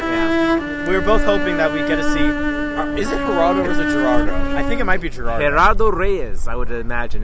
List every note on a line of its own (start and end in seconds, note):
0.00 0.58 E4
0.58 3.03 D4
3.03 3.65 C#4
3.66 4.27 D4
4.28 4.90 C#4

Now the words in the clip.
Yeah. We were both hoping that we get to see. Uh, is it Gerardo or is it Gerardo? I think it might be Gerardo. Gerardo Reyes, I would imagine.